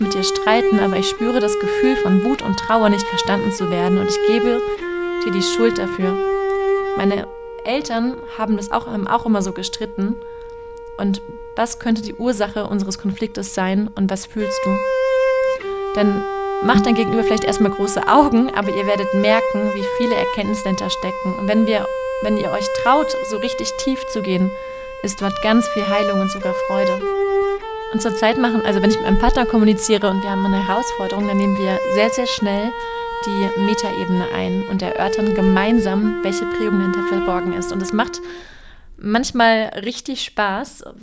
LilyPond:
\new Staff \with { instrumentName = "violin" } { \time 4/4 \tempo 4 = 50 g'4 gis'4 ais'4 gis'4 | f'4 g'4 ais'2~ | ais'1 | c''4 g'2~ g'8 c''8~ |
c''8 b'8 c''2.~ | c''4 d''4 c''8 g'8 a'4~ | a'4 ais'4 c''4 ais'4~ | ais'4 a'4 f'2 | }